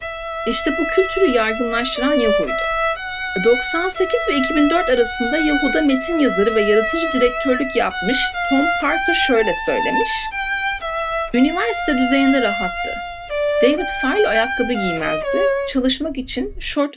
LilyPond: \new Staff \with { instrumentName = "violin" } { \time 4/4 \tempo 4 = 122 e''1 | d''4 e''4 fis''2 | e''2 fis''2 | e''1 |
fis''4 f''4 g''4 a''4~ | a''4 g''4 e''4 f''4~ | f''2. d''4 | g''2 f''8 dis''8 cis''4 | }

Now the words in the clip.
İşte bu kültürü yaygınlaştıran Yahoo'ydu. 98 ve 2004 arasında Yahoo'da metin yazarı ve yaratıcı direktörlük yapmış Tom Parker şöyle söylemiş. Üniversite düzeyinde rahattı. David File ayakkabı giymezdi. Çalışmak için şort